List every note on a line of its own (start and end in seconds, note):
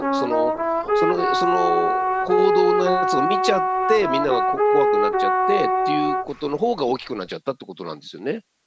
0.00 0.29 C#4
0.29 0.56 D#4
0.56 0.84 E4
0.87 1.16 G#4
1.16 2.29 F#4
2.29 2.85 G#4
2.85 3.99 F#4
3.99 4.28 E4
4.29 4.57 F#4
4.57 5.12 G#4
5.12 6.27 F#4